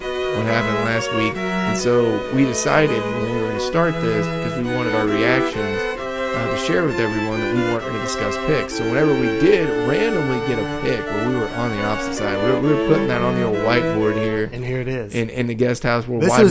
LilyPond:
<<
  \new Staff \with { instrumentName = "violin" } { \time 4/4 \tempo 4 = 133 dis''4 e''4 cis''4 e''4 | dis''1~ | dis''16 e''2 fis''4 e''8.~ | e''16 fis''4 e''2 a''8.~ |
a''16 g''8 f''8 e''2 g''8.~ | g''4~ g''16 fis''2~ fis''8.~ | fis''8 e''8 fis''2 d''4 | cis''4 dis''4 e''4 cis''4 | }
  \new Staff \with { instrumentName = "violin" } { \time 4/4 b'2 cis''4 ais'4 | b'1~ | b'2~ b'8. a'8 g'8.~ | g'16 c''2.~ c''8.~ |
c''16 b'4 c''2 a'8.~ | a'1~ | a'2 cis''4 fis'8 gis'8 | a'2 b'4. a'8 | }
  \new Staff \with { instrumentName = "viola" } { \time 4/4 fis'4 gis'4 fis'2~ | fis'2 gis'4~ gis'16 a'8 fis'16~ | fis'16 gis'2 dis'4 e'8.~ | e'16 a'4 g'2 f'8 e'16~ |
e'16 f'4 g'2 e'8.~ | e'4~ e'16 d'2~ d'8.~ | d'2 cis'4 d'4 | e'4 fis'4 e'2 | }
  \new Staff \with { instrumentName = "cello" } { \time 4/4 b8 ais8 gis4 ais4 fis4 | b4 a4 gis4~ gis16 b8.~ | b16 e2 b4 c'8 b16~ | b16 a8 b8 c'2 f'8 e'16~ |
e'16 d'4 c'2 cis'8.~ | cis'4~ cis'16 d'4.~ d'16 d4 | d'4. cis'8 b8 ais8 b4 | a8 g8 fis4 gis8 e8 a4 | }
>>